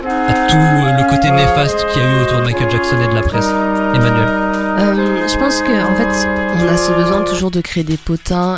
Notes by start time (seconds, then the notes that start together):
0.00 C4 D#4 G#4 F#5
0.83 C#4 F5
1.24 F3 G#4 C#5
1.63 G#3 C5 D#5
2.08 F#4
2.48 C#3 F4 G#4 C#5
3.30 G3 D#4 A#4 D#5
4.96 G#3 G#4 C5
5.78 G3
6.57 F3 F4 D5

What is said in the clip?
à tout le côté néfaste qu'il y a eu autour de Michael Jackson et de la presse. Emmanuel. Euh, je pense que en fait, on a ce besoin toujours de créer des potins